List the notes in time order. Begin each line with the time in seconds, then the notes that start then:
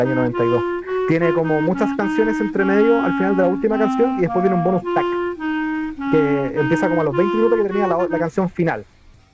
0.00 D#4
0.31 F4
0.83 F#4
1.19 F4
1.40 D#4
1.71 C#4
1.97 D#4
2.54 C#4
3.67 C4
4.25 A#3
4.82 F4
5.36 D#4
5.96 C#4
6.52 D#4
7.09 F4
7.67 F#4
7.96 F4
8.07 D#4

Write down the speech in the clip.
año 92. Tiene como muchas canciones entre medio al final de la última canción y después viene un bonus track que empieza como a los 20 minutos que termina la canción final.